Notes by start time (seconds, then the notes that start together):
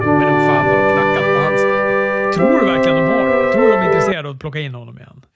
0.00 D3 D4 F#4 D5
0.61 G3 B4
1.19 G4
2.37 C4 C5 E5
3.28 B3
3.54 A3 A4
3.83 G3 B4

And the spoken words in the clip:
Men nog fan har de knackat på hans dörr. Tror du verkligen de har det? Tror de är intresserade av att plocka in honom igen.